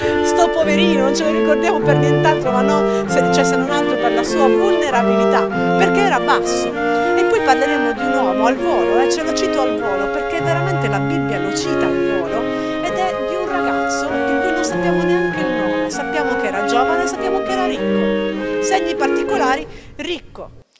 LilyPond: <<
  \new Staff \with { instrumentName = "clarinet" } { \time 4/4 \tempo 4 = 98 d''2 cis''4 d''4 | e''4 f''4 d''4 c''8 d''8 | e''4 f''4 d''8 dis''8 f''4 | g''4 f''8 dis''8 cis''4 dis''4 |
f''2. dis''8 cis''8 | dis''2 f''4 fis''4 | gis''2 fis''4 f''4 | dis''4 cis''4 c''4 ais'8 c''16 cis''16 | }
  \new Staff \with { instrumentName = "horn" } { \time 4/4 a'4 ais'4 a'2 | ais'4 a'4 f'8 g'8 a'4 | ais'4 a'4 f'4 ais'4~ | ais'4 c''4 ais'4 gis'4~ |
gis'1~ | gis'4 c''4 cis''2~ | cis''4 c''4 ais'4 gis'4 | g'8 gis'8 ais'4 gis'2 | }
  \new Staff \with { instrumentName = "viola" } { \time 4/4 f'4 e'2 f'4 | g'4 c'4 d'8 dis'8 f'4 | g'4 c'4 ais4. f'8 | dis'8 d'8 c'4 f'4 dis'4 |
cis'2~ cis'8 dis'8 f'4 | dis'4 gis'2 cis'8 dis'8 | f'4 dis'4 cis'2~ | cis'8 c'8 dis'2 f'8 cis'8 | }
  \new Staff \with { instrumentName = "double bass" } { \time 4/4 d'4 g4 a4 d4 | g4 f4 ais4 a4 | g4 f4 ais8 c'8 d'4 | dis'4 gis4 ais4 c'4 |
cis'4 cis2 cis'4 | c'4 gis4 cis'4 ais4 | f4 fis8 gis8 ais8 c'8 cis'8 c'8 | ais8 gis8 g4 gis4 cis'8 ais8 | }
>>